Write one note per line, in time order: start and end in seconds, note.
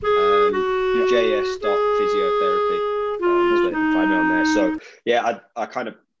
0.02 0.51 G#4
0.51 1.57 F#4
1.60 3.19 G#4
3.19 3.70 F4
3.70 4.76 D#4